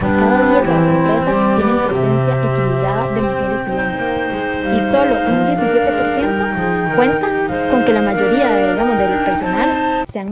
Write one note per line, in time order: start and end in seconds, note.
0.00 0.63 G3
0.00 0.65 B3
0.00 0.62 D4
0.00 1.26 G4
0.62 1.25 E3
0.62 1.60 C4
0.62 1.25 E4
1.25 1.89 G3
1.25 3.65 G4
1.25 1.89 D5
1.60 1.91 B3
1.91 3.18 C3
1.91 3.66 C4
1.91 3.21 E5
3.18 3.98 C4
3.18 4.63 G5
3.68 5.56 D#4
3.68 5.57 C5
3.98 4.30 A#3
4.31 4.62 G#3
4.62 4.94 G3
4.62 6.20 F5
4.94 5.26 G#3
5.28 5.58 F3
5.56 5.90 A#3
5.56 6.20 D4
5.56 6.53 A#4
5.90 6.22 G#3
6.20 6.54 G3
6.20 8.14 D#4
6.20 7.48 G5
6.55 6.86 F3
6.55 6.87 G#4
6.86 7.50 D#3
6.86 7.19 A#4
7.20 7.49 G4
7.48 8.14 G#3
7.48 8.11 C5
7.48 8.75 F5
8.11 8.75 A#3
8.11 8.78 D4
8.11 9.38 A#4
8.75 9.07 D#4
8.75 10.05 D#4
8.75 9.40 G5
9.08 9.39 D4
9.40 10.05 C4
9.40 10.05 C5
9.40 10.04 A5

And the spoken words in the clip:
de cada 10 de las empresas tienen presencia equilibrada de mujeres y hombres. Y solo un 17% cuenta con que la mayoría, digamos, del personal sean